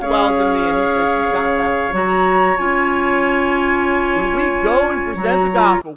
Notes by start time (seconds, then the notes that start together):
0.00 C#4 G#4 C#5 F5
1.29 C#3
1.92 F#3 F#4 A#5
2.57 C#4 F4 G#5
5.16 F#3 F#4 A#5
5.52 F4